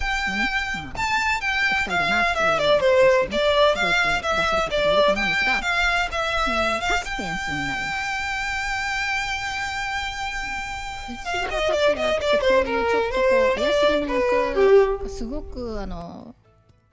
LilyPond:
\new Staff \with { instrumentName = "violin" } { \time 4/4 \tempo 4 = 128 g''2 a''4 g''4 | f''4 e''8 d''8 c''4 d''4 | f''4 e''4 d''4 g''4 | f''4 e''4. f''8 g''4~ |
g''1~ | g''1 | f''8 dis''8 d''8 dis''8 d''8 c''8 ais'4 | c''4 d''4 b'4 g'4 | }